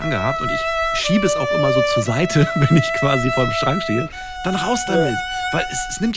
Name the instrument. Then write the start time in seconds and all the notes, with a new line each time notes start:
violin
0.00 E5
1.03 D5
2.05 E5
4.12 F#5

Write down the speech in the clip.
angehabt und ich schiebe es auch immer so zur Seite, wenn ich quasi vor dem Schrank stehe, dann raus damit. Weil es, es nimmt